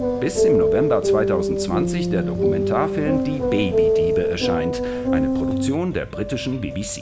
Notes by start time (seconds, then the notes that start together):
0.00 B3
0.35 A3
1.02 G3
1.72 F3
2.37 G3
3.05 C4
3.39 B3
3.71 A3
4.40 B3
5.04 C4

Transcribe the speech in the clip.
Bis im November 2020 der Dokumentarfilm Die Babydiebe erscheint, eine Produktion der britischen BBC.